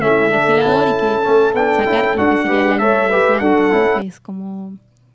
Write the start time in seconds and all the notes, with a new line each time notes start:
0.00 A3 C#4 E4 E5
0.30 D4 A4
0.61 C#4 E4 A5
1.23 A3 C#4
1.53 B3 D4 G5
1.85 C#4 E4
2.16 D4 F#4 F#5
2.47 G4 B4
2.78 A3 A4 C#5 E5
3.09 G4 B4
3.38 D4 F#4 A4 F#5
3.70 C#4 E4